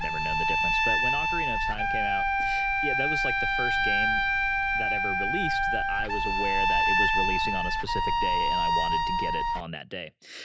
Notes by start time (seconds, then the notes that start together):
0.00 A5
1.77 G5
6.08 A5
7.87 A#5